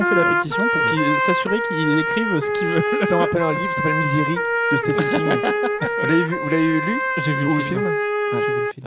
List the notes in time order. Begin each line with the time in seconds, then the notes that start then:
0.00 F4
0.50 A#4
0.96 C5
1.46 A#4
2.40 G#4
3.39 C5
4.35 A#4
4.82 G#4
5.79 A#4
6.30 C5
7.76 G#4